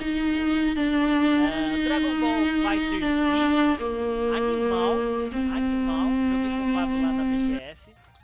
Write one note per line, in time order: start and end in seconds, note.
0.00 0.76 D#4
0.76 1.51 D4
1.51 3.01 D#4
3.01 3.77 D4
3.79 5.31 A#3
5.32 7.59 C4